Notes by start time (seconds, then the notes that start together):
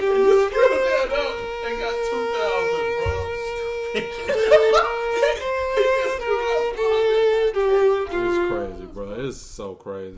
0.00 G4
0.52 C5
1.09 A#4
4.32 A4
4.82 A#4
5.40 C5
6.19 A#4
6.76 A4
7.54 G4
8.12 F4